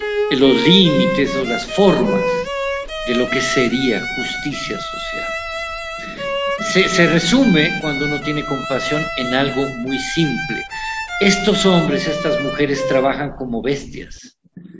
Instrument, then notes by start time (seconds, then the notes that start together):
violin
0.00 G#4
0.42 A#4
0.82 C5
1.24 C#5
1.44 F5
1.68 D#5
2.04 B4
2.44 C#5
2.88 D#5
3.28 E5
3.69 F#5
4.52 E5
6.17 C#5
6.58 E5
7.17 F#5
7.41 G5
7.81 F#5
8.21 E5
9.86 G5
10.70 A5
11.08 F5
11.51 E5
11.89 D5
12.74 C5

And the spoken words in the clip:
los límites o las formas de lo que sería justicia social. Se, resume, cuando uno tiene compasión, en algo muy simple. Estos hombres, estas mujeres trabajan como bestias,